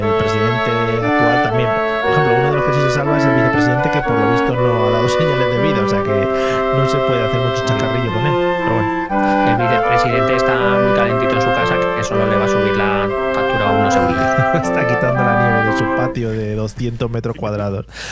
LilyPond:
<<
  \new Staff \with { instrumentName = "flute" } { \time 4/4 \tempo 4 = 119 e''2 fis''4 e''4 | fis''4 d''4 e''4 fis''4~ | fis''4 d''2. | e''1 |
a''2 g''4 f''4 | e''4 d''4 e''8 f''8 d''4~ | d''2 e''8 f''16 g''16 f''4 | e''4 d''2 c''4 | }
  \new Staff \with { instrumentName = "oboe" } { \time 4/4 cis''2 d''4 cis''4~ | cis''4 b'4 a'4. b'8 | cis''4 b'2. | c''1~ |
c''2 b'4 c''8 d''8 | e''8 c''8 b'4 c''2 | b'2 c''2 | g'4 a'4 g'2 | }
  \new Staff \with { instrumentName = "clarinet" } { \time 4/4 a'1 | fis'2 e'4 d'4 | cis'4 fis'2 g'4~ | g'1 |
f'4 e'4 d'4 a'4 | g'2. a'4 | g'2. c'4~ | c'4. b16 a16 b4 e'4 | }
  \new Staff \with { instrumentName = "bassoon" } { \time 4/4 a2 d'4 a4 | ais4 b4 cis'4 d'4 | ais4 b2 g4 | c'2. c4 |
f2 g4 a8 b8 | c'4 g4 c'4 f4 | g2 c4 a8 b8 | c'4 f4 g4 c4 | }
>>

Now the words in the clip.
El presidente actual también. Por ejemplo, uno de los que sí se salva es el vicepresidente que por lo visto no ha dado señales de vida. O sea que no se puede hacer mucho chacarrillo con él. Pero bueno. El vicepresidente está muy calentito en su casa, que solo le va a subir la factura a unos eurillos. Está quitando la nieve de su patio de 200 metros cuadrados.